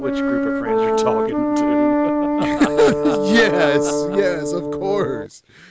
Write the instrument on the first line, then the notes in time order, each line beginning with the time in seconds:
bassoon
0.00 C#4
0.64 A3
1.29 D4
2.60 D3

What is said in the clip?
which group of friends you're talking to. yes, yes, of course.